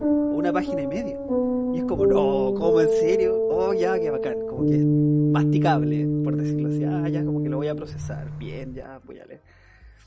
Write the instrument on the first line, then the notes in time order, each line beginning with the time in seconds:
tuba
0.00 D4
0.64 C#4
1.28 B3
1.97 G3
2.60 A3
4.57 D3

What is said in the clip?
o una página y media. Y es como, no, ¿cómo en serio? Oh, ya, qué bacán, como que es masticable, por decirlo así. Ah, ya, como que lo voy a procesar. Bien, ya, voy a leer.